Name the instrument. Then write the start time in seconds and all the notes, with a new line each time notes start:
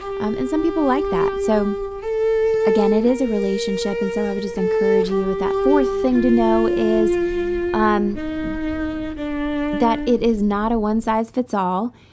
viola
0.00 G4
2.02 A4
3.07 A#4
4.56 A4
5.09 G4
6.12 F4
8.14 D#4
9.16 D4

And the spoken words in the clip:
Um, and some people like that. So, again, it is a relationship. And so I would just encourage you with that fourth thing to know is um, that it is not a one size fits all.